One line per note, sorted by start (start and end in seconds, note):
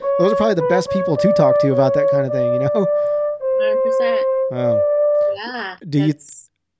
0.00 0.57 C#5
0.57 0.85 B4
0.85 1.13 C#5
1.15 1.70 D5
1.70 2.26 C#5
2.27 3.40 D5
3.40 4.53 C5
4.55 5.37 D5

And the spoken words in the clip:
those are probably the best people to talk to about that kind of thing you know 100% wow yeah do you